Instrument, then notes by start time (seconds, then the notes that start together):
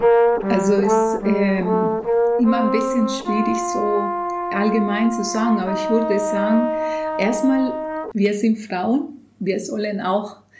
trombone
0.00 A#3
0.41 G3
0.82 A3
1.20 G3
1.63 A3
2.03 A#3
2.43 C4
3.24 F4
5.65 D#4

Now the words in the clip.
Also es ähm, immer ein bisschen schwierig so allgemein zu sagen, aber ich würde sagen, erstmal, wir sind Frauen, wir sollen auch